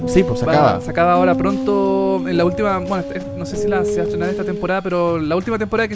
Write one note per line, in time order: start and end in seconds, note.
0.00 1.13 B3
1.13 2.31 C4
2.34 3.51 C#4
3.51 4.68 G#3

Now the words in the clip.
Sí, pues se Va- acaba. Se acaba ahora pronto. En la última. Bueno, no sé si la, se va a estrenar esta temporada, pero la última temporada que